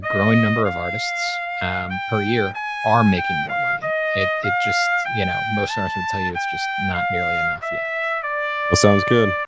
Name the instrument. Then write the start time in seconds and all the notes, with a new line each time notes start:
trumpet
0.02 D#5
0.64 F5
1.90 G5
2.54 G#5
3.17 G5
3.48 F5
3.81 D#5
4.42 F5
5.05 G5
5.68 A5
6.34 G5
6.94 F5
7.61 E5
8.22 D5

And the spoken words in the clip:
growing number of artists um, per year are making more money. It it just you know most artists would tell you it's just not nearly enough yet. Well, sounds good.